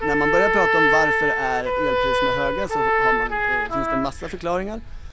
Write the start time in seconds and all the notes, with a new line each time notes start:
0.00 A4
1.65 B4
2.69 A4
3.29 G#4
3.69 E4